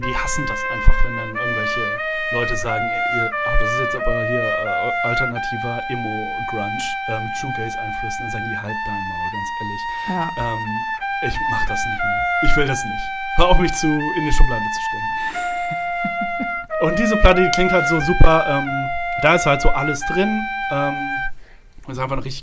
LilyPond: \new Staff \with { instrumentName = "trumpet" } { \time 4/4 \tempo 4 = 90 c''2 d''4 dis''4 | f''4 d''4 dis''4 f''4 | g''1~ | g''4 a''4 ais''2 |
a''8 g''8 a''8 g''8 f''4 g''4~ | g''4 a''2 f''4~ | f''4 dis''4 f''4 g''4 | f''2 g''2 | }